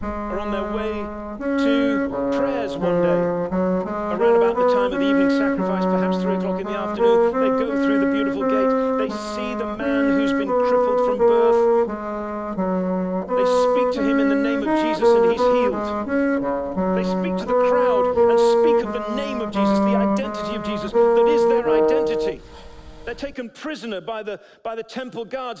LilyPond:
\new Staff \with { instrumentName = "bassoon" } { \time 4/4 \tempo 4 = 86 gis2 cis'4 cis4 | f4 fis8 gis8 ais8 b8 cis'4 | fis4. gis8 ais8 c'8 cis'4 | c'4 gis4 cis'4 b4 |
ais4 gis4 fis4 b4 | cis'4 dis'8 ais8 b8 gis8 cis'8 cis8 | fis4 b4 ais4 gis4 | g4 gis4 ais4 dis4 | }